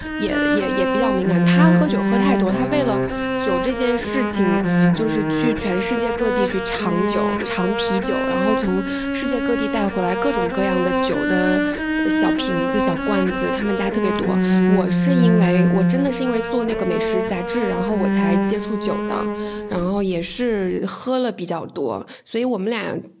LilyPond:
\new Staff \with { instrumentName = "cello" } { \time 4/4 \tempo 4 = 97 dis'8 d'8 c'4 f4 g4 | c4 c'4 ais8 gis8 g8 f8 | dis4 ais4 b8 ais8 gis4 | ais4 c'4 cis'2 |
ais4 c'4 d'4 dis'4 | c'4 cis'8 c'8 ais8 gis8 fis4 | f2 ais4 a4 | ais4 g4 gis2 | }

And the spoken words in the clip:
也也也比较敏感。他喝酒喝太多，他为了酒这件事情，就是去全世界各地去尝酒、尝啤酒，然后从世界各地带回来各种各样的酒的小瓶子、小罐子。他们家特别多。我是因为我真的是因为做那个美食杂志，然后我才接触酒的，然后也是喝了比较多，所以我们俩